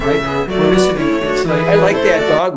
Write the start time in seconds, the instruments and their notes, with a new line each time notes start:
0.00 cello C#3 C#4, viola A4, violin E5
0.24 cello B3, viola G#4
0.46 cello F#3 A3, viola F#4, violin D5
0.74 cello B3
0.96 cello A3 C#4, viola E4, violin C#5
1.23 cello D4, viola F#4
1.45 cello E3 E4, viola G#4, violin B4
1.91 cello A3, viola A4, violin C5
2.17 cello F#4, violin D5